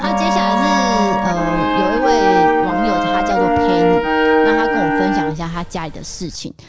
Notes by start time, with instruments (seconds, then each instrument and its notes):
0.00 bassoon G3, clarinet A#3, oboe C#5, flute A#5
1.33 bassoon G#3, clarinet D#4, oboe C5, flute G#5
2.01 bassoon A#3, oboe G4, flute G5
2.66 bassoon G#3, oboe C5, flute F5
3.34 bassoon A#3, clarinet D4, oboe A#4
4.00 bassoon D#3, clarinet D#4, flute G5
4.68 clarinet D4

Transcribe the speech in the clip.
啊，接下来是呃，有一位网友，他叫做 Penny，那他跟我分享一下他家里的事情。